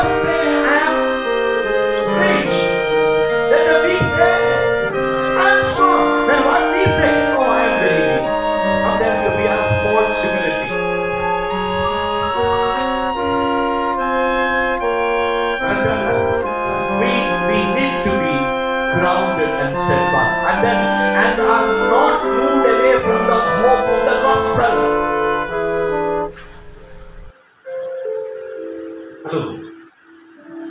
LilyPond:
<<
  \new Staff \with { instrumentName = "oboe" } { \time 4/4 \tempo 4 = 73 dis''2. g''4 | f''2 dis''4 f''4 | g''4 gis''4 ais''4 gis''4~ | gis''2 ais''2~ |
ais''4 gis''4 g''2 | gis''2 g''2 | a''4 g''4 f''4 e''4 | d''4 c''4 b'2 | }
  \new Staff \with { instrumentName = "clarinet" } { \time 4/4 ais'4 c''4. d''8 dis''4~ | dis''4 d''4 c''4 ais'4~ | ais'4 c''4 cis''4 c''4~ | c''4 cis''2. |
ais'4 c''4 cis''4 c''4~ | c''1~ | c''4. b'8 a'4 g'4 | a'8 b'4 a'4. gis'4 | }
  \new Staff \with { instrumentName = "trombone" } { \time 4/4 g'2 gis'4 ais'4~ | ais'2 g'4 f'4 | dis'1~ | dis'4 gis'2 fis'4 |
f'2. e'4 | f'2. e'4 | f'8 e'8 d'4 c'8 d'8 e'4 | a8 e'4. f'4 e'8 d'8 | }
  \new Staff \with { instrumentName = "bassoon" } { \time 4/4 dis'8 d'8 c'8 ais8 gis8 g8 f8 dis8 | ais2 c'4 d'4 | dis'8 d'8 c'8 ais8 gis8 g8 gis4~ | gis4 f4 fis8 gis8 ais8 c'8 |
cis'4 c'4 ais4 c'8 ais8 | gis8 g8 f4 c'2 | f4 g4 a8 b8 c'4 | fis8 gis8 a4 d4 e4 | }
>>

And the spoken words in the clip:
say, I am rich. Let the weak say, I am strong. Then what we say, oh, I am very weak. Sometimes we have false humility. Understand that? We, we need to be grounded and steadfast. And then and are not moved away from the hope of the gospel. Hello?